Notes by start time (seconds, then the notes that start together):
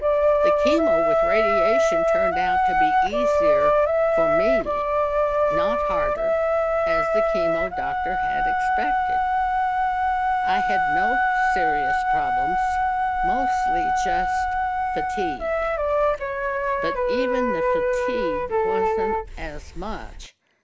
0.00 D5
0.77 E5
2.31 F#5
3.11 D5
3.86 E5
4.64 D5
6.15 E5
7.70 F#5
15.39 E5
15.77 D5
16.19 C#5
16.95 B4
18.49 A4